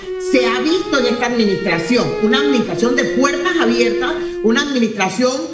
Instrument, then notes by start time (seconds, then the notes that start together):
viola
0.02 F#4
0.67 G#4
1.31 A#4
1.98 G#4
2.66 F4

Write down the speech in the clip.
se ha visto en esta administración, una administración de puertas abiertas, una administración